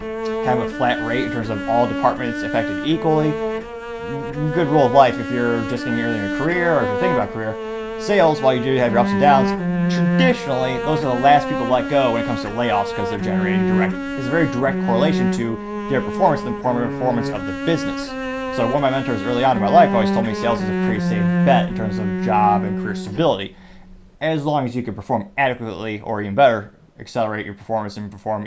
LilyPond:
\new Staff \with { instrumentName = "cello" } { \time 4/4 \tempo 4 = 83 a4 d'4 cis'4 d'4 | a4 ais4 b4 cis'4 | d'4 b4 a2~ | a16 g4 f4 ais4 c'8.~ |
c'16 cis'4 ais4 fis4 cis'8.~ | cis'16 fis4 gis4.~ gis16 cis4 | cis'4 c'4 cis'4 g4 | gis8 fis8 f4 fis2 | }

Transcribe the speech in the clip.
kind of a flat rate in terms of all departments affected equally mm, good rule of life if you're just getting early in your career or if you're thinking about career. Sales, while you do have your ups and downs, traditionally those are the last people let go when it comes to layoffs because they're generating direct. It's a very direct correlation to their performance and the performance of the business. So one of my mentors early on in my life always told me sales is a pretty safe bet in terms of job and career stability, as long as you can perform adequately or even better, accelerate your performance and perform